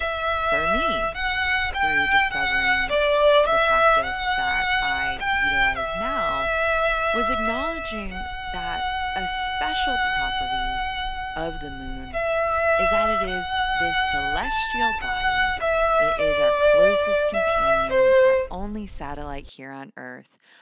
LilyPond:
\new Staff \with { instrumentName = "violin" } { \time 4/4 \tempo 4 = 104 e''2 fis''4 g''4 | fis''4 d''4 e''4 fis''4~ | fis''4 g''4 e''2~ | e''2 fis''2~ |
fis''1~ | fis''4 e''2 fis''4~ | fis''4 a''4 fis''4 e''4 | d''2 e''4 c''4 | }